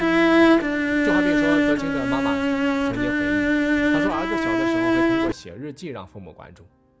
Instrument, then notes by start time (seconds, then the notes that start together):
cello
0.00 E4
0.60 D4
1.76 C#4
2.95 D4
4.11 E4